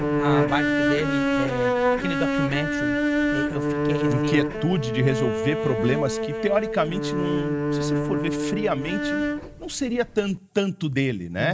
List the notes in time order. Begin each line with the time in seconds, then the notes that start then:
0.00 D3
0.49 D4
0.99 C#4
1.48 B3
2.00 C#4
2.51 D4
3.50 D3
4.52 A3
6.89 D3
8.88 D4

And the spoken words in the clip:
a biography dele, é, aquele documentary é, eu fiquei assim... Inquietude de resolver problemas que, teoricamente, não, se você for ver friamente, não seria tan, tanto dele, né?